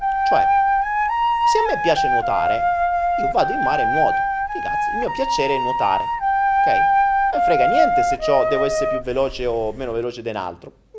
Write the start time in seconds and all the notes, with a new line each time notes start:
0.00 G5
0.82 G#5
1.08 A#5
1.65 G#5
1.95 G5
2.21 F5
3.36 G5
4.47 G#5
5.06 A#5
6.20 G5
7.32 F5
8.18 D#5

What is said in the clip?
Cioè, se a me piace nuotare, io vado in mare e nuoto. Figazzi, il mio piacere è nuotare, ok? E frega niente se ciò devo essere più veloce o meno veloce di un altro